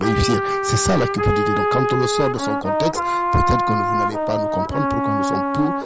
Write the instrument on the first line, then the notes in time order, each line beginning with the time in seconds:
trombone
0.02 G4
1.18 G#4
2.37 C#4
2.64 D#4
2.96 F4
4.12 D#4
4.70 C#4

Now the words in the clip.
réussir. C'est ça la cupidité. Donc quand on le sort de son contexte, peut-être que vous n'allez pas nous comprendre pourquoi nous sommes pour